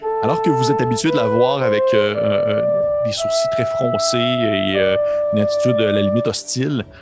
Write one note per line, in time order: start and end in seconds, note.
0.01 1.04 A4
1.04 1.57 B4
1.57 2.10 C5
2.13 3.17 D5
3.17 4.74 E5
4.74 6.32 D5